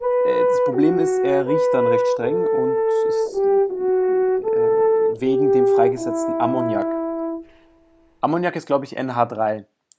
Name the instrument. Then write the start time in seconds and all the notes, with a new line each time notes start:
horn
0.00 B4
0.73 F#4
1.45 B4
2.20 A4
3.33 G4
3.69 F#4
4.42 A4
5.22 G4
5.96 E4